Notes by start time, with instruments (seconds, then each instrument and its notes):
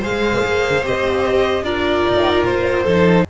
0.00 cello G#3, viola G#4, violin C5 F5
0.44 cello A#3
0.82 cello C4, viola G4, violin D#5
1.62 cello D4, viola F4, violin A#4 D5
2.07 cello D#4
2.44 cello F4, violin C5
2.83 cello F3, viola D#4, violin A4